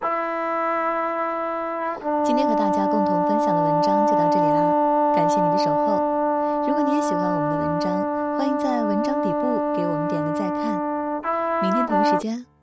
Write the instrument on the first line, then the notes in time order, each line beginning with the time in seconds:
trombone
0.02 E4
2.00 D4
11.23 E4
11.88 D4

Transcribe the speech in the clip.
今天和大家共同分享的文章就到这里啦，感谢你的守候。如果你也喜欢我们的文章，欢迎在文章底部给我们点个再看。明天同一时间，